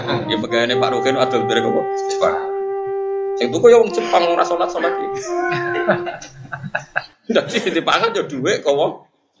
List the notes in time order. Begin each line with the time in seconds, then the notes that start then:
0.00 F4
0.21 D#4
0.45 F4
0.67 G4
3.84 F4
4.77 G4
5.22 F4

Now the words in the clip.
Ya pegawainya Pak Ruhin adol piring apa? Jepang. Sing tuku ya wong Jepang ora salat salat iki. Dadi dipangan yo dhuwit kok wong